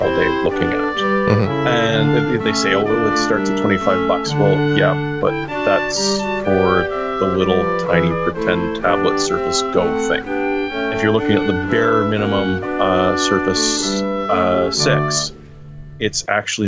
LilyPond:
<<
  \new Staff \with { instrumentName = "oboe" } { \time 4/4 \tempo 4 = 126 c''4 d''2 e''4 | f''4 e''4 d''4 e''4~ | e''4 fis''2 g''8 a''8~ | a''8 ais''8 a''8 g''4 e''4 d''8~ |
d''8 e''8 d''8 c''4 d''4 e''8~ | e''8 fis''4 g''2 fis''8~ | fis''8 e''4 fis''4 d''4.~ | d''4 e''2 d''4 | }
  \new Staff \with { instrumentName = "horn" } { \time 4/4 g'4. a'8 b'4 a'4~ | a'4. g'8 f'4 ais'4 | a'2.~ a'8 d''8~ | d''2. c''8 b'8~ |
b'4. a'4 g'4.~ | g'8 a'4 g'4 a'4.~ | a'8 b'4 fis'2~ fis'8~ | fis'4 b'4 a'8 g'8 fis'4 | }
  \new Staff \with { instrumentName = "clarinet" } { \time 4/4 e'4 d'4 g'4 e'4 | d'4 cis'4 d'2 | cis'4 d'2 e'8 fis'8~ | fis'8 g'8 fis'8 g'2~ g'8~ |
g'8 gis'4 e'4 d'4 c'8~ | c'4. d'4 a4 d'8~ | d'4. cis'4 d'4.~ | d'2 cis'4 a4 | }
  \new Staff \with { instrumentName = "double bass" } { \time 4/4 c'4 b4 g4 cis4 | d4 a4 ais8 a8 g4 | a4 d2~ d8 d'8~ | d'8 g4 b4 c'4 g8 |
f8 e4 a4 b4 c'8~ | c'8 a4 b4 cis'4 d'8~ | d'8 gis4 ais4 b4.~ | b8 a8 g4 a4 d4 | }
>>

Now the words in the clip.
all day looking at. Mhm. And they they say, oh, it starts at 25 bucks. Well, yeah, but that's for the little tiny pretend tablet Surface Go thing. If you're looking at the bare minimum uh, Surface uh, 6, it's actually